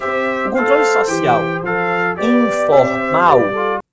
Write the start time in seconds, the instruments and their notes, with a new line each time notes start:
0.00 tuba C4, trombone G4, horn C5, trumpet E5
0.54 tuba A3, trombone A4, trumpet F5
1.07 tuba E3, trombone G4, trumpet G5
1.62 tuba F3, trombone A4, trumpet F5
2.16 tuba B3, trombone G4, trumpet D5, horn D5
2.71 tuba C4, trumpet E5
2.97 horn C5
3.26 tuba G3, horn B4, trumpet D5
3.52 trombone F4, horn A4